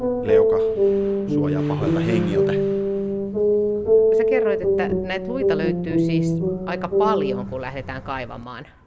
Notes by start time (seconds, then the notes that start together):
0.00 B3
0.26 A3
0.76 G3
1.28 D3
1.83 E3
2.07 F3
2.32 G3
3.33 G#3
3.85 A3
4.62 G3
4.89 F#3
5.39 G3
5.62 F3
5.89 E3
6.40 F#3
6.90 G3